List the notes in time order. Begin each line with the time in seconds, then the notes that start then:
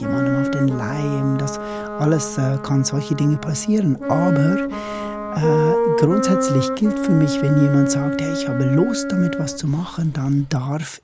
0.00 C#4
0.68 G#3
3.99 C#4
4.70 G#3
5.40 A#3
6.08 C4
6.82 C#4